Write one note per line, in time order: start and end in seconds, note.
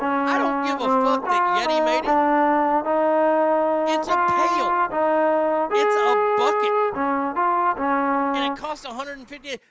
0.00 0.81 C#4
0.81 1.22 C4
1.26 1.63 F4
1.63 2.04 D#4
2.05 2.84 D4
2.84 4.07 D#4
4.08 4.90 F4
4.91 5.70 D#4
5.70 6.92 G#4
6.94 7.35 C#4
7.35 7.76 F4
7.77 8.58 C#4